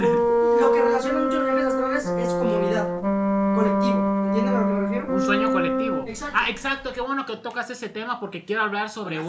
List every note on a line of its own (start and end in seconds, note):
0.00 1.00 A#3
1.00 2.00 C4
2.04 3.01 F3
3.01 5.01 G3
5.05 6.05 C4